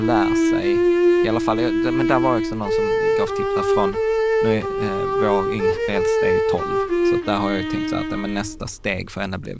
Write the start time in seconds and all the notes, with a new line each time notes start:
0.00 E4
0.62 F4
1.28 E4
2.64 A4
3.26 G4
3.93 A4
4.61 G4
5.59 A4
5.76 A#4
5.91 A4
6.58 G4
6.89 F4
7.23 D#4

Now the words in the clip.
lär sig, i alla fall. Men där var också någon som gav tips här från, nu är eh, vår äldsta är ju 12, så där har jag ju tänkt så här att men nästa steg för henne blev